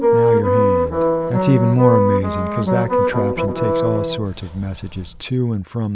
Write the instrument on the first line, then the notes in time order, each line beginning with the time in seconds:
bassoon
0.00 A#3
0.41 B3
0.90 E3
1.32 F#3
1.76 B3
2.21 G#3
2.65 F#3
2.88 B3
3.11 B2
3.36 E3
3.46 B2
3.54 E3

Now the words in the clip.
Now your hand. That's even more amazing, because that contraption takes all sorts of messages to and from